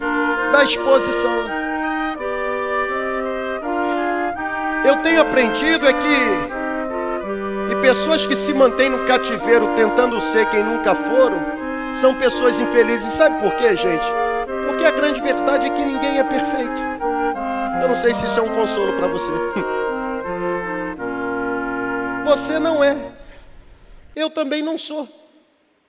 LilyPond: <<
  \new Staff \with { instrumentName = "flute" } { \time 4/4 \tempo 4 = 83 ais'8 c''8 d''4 g''4 d''4 | dis''4 f''4 g''4 f''4~ | f''4 dis''4 d''2 | dis''4 f''4 g''2 |
gis''2 g''4 f''4 | dis''4 f''4 g''4 gis''8 g''8 | f''4 dis''4 cis''4 c''4~ | c''4 ais'2. | }
  \new Staff \with { instrumentName = "oboe" } { \time 4/4 f'4 ais'4. dis''8 d''4~ | d''8 c''8 ais'8 gis'8 g'4 c''4 | d''4 g'8 a'8 b'2 | c''4 ais'2. |
c''4 ais'4. dis''8 d''4 | c''4 ais'2 gis'8 ais'8 | c''8 gis'8 ais'8 c''4 ais'4. | a'4 f'2. | }
  \new Staff \with { instrumentName = "clarinet" } { \time 4/4 d'8 dis'8 f'4 dis'4 g'4~ | g'4 f'4 dis'2 | d'4 dis'8 f'8 g'2~ | g'4 f'4 dis'2~ |
dis'4 f'4 dis'8 ais'4 gis'8 | g'4 f'4 dis'4. d'8 | c'4 ais8 c'8 cis'8 f'8 fis'8 c'8 | f'8 dis'8 cis'2. | }
  \new Staff \with { instrumentName = "bassoon" } { \time 4/4 ais2 dis'4 b4 | c'4 d'4 dis'4 a4 | b4 c'4 g2 | c'4 d'4 dis'4 d'4 |
c'4 d'4 dis'4 ais4 | c'4 d'4 dis'8 d'8 c'8 ais8 | gis8 f8 g8 a8 ais4 dis4 | f4 ais,2. | }
>>